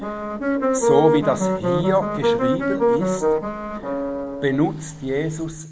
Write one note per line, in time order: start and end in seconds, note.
0.00 0.39 G#3
0.39 0.59 C#4
0.60 0.80 C4
0.80 1.20 A#3
1.21 1.38 G#3
1.38 1.58 F#3
1.62 1.82 F3
1.82 1.99 F#3
1.99 2.19 G#3
2.21 2.38 A#3
2.38 2.58 C4
2.58 2.78 C#4
2.78 2.98 A#3
2.99 3.19 F#3
3.20 3.40 D#3
3.41 3.81 G#3
3.81 4.61 C#3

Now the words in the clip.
So wie das hier geschrieben ist, benutzt Jesus